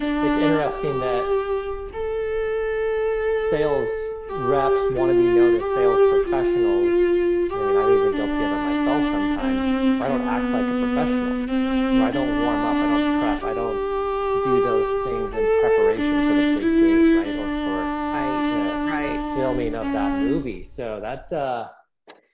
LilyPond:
\new Staff \with { instrumentName = "viola" } { \time 4/4 \tempo 4 = 94 d'4 g'2 a'4~ | a'2~ a'8. g'4 f'16~ | f'8. g'4 f'2 g'16~ | g'8. d'2 c'4 b16~ |
b2 c'4 d'4~ | d'4 g'2. | a'4 d'4 e'4 d'4~ | d'2. cis'4 | }